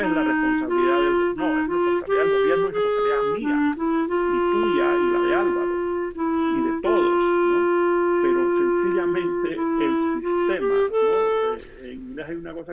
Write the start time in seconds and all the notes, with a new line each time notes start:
0.00 D#4
0.66 F4
1.35 D#4
1.67 F4
2.06 G4
2.71 G#4
3.40 D4
3.76 E4
4.08 F4
6.15 E4
6.82 F4
9.53 E4
10.21 F4
10.57 G4
10.90 A4